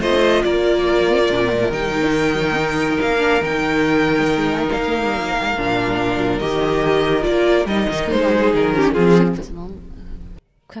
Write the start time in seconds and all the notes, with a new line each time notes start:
0.00 A3 F4 C5 D#5
0.43 A#3 A#4 D5
1.29 A#2
1.69 D#3 D#4 G5
3.01 A#3 F5
3.18 D4
3.41 D#3 D#4 G5
4.71 A#3 F5
5.57 A#2 D4
6.38 D#3 G4 D#5
7.22 A#3 F4 D5
7.65 G3 D#4 D#5
7.89 D#3
8.10 G#3 C5
8.34 G#4
8.53 D#3 A#4
8.74 C#4 G4
8.93 F3 C4 F4 G#4